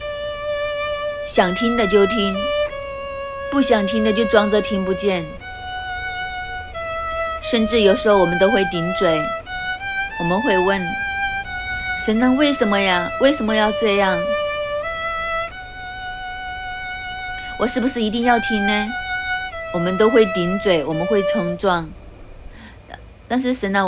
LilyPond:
\new Staff \with { instrumentName = "violin" } { \time 4/4 \tempo 4 = 89 d''2 e''4. d''8 | cis''1 | fis''2 e''4 dis''4 | g''4 e''4 fis''8 g''8 a''4 |
g''4 fis''4 e''2 | d''2 e''4 fis''4~ | fis''2. g''4 | fis''4 e''2 d''4 | }